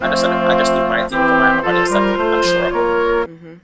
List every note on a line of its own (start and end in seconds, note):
0.00 1.10 F3
0.00 1.10 A3
0.00 1.09 C4
0.00 1.10 F4
1.10 1.65 E3
1.10 1.62 C4
1.10 1.62 G4
1.10 2.70 C5
1.62 1.89 F3
1.62 3.26 F4
1.62 1.89 A4
1.89 2.17 G3
1.89 2.18 A#4
2.17 2.44 A3
2.17 2.73 C5
2.44 2.71 F3
2.70 3.26 A#3
2.70 3.26 A#4
2.70 3.24 C#5